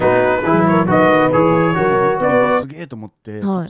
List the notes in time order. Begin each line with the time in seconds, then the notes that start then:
0.00 B3 D#4 F#4 B4
0.43 E3 E4 G#4
0.66 A#4 C#5
0.86 D#3 F#4 B4 D#5
1.32 E3 G#4 C#5
1.74 F#3 F#4 A#4
2.19 B3 B4 D5